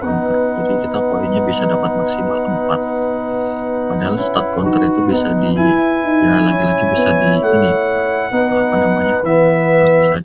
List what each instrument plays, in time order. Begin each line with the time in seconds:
0.00 tuba B3, trombone D#4, horn B4, trumpet F#5
4.16 tuba C#4, trombone E4
4.62 tuba D#4, trombone F#4
5.10 tuba B3, trombone D#4
5.54 trombone E4, tuba E4, trumpet G#5
6.03 tuba D#4
6.47 tuba C#4, horn C#5
6.96 tuba B3
7.41 tuba A3, trumpet F#5
8.31 tuba B3, trombone D#4, horn B4
9.23 tuba E3, trombone B3, trumpet E5